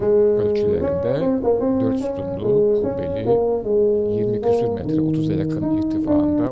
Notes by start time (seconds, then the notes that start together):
0.00 G#3
0.81 C#4
1.20 C4
1.43 A#3
1.60 C4
2.00 C#4
2.42 G#3
2.83 C#4
3.25 A#3
3.63 G#3
4.42 A#3
4.84 D#3
5.61 D#4
6.06 D4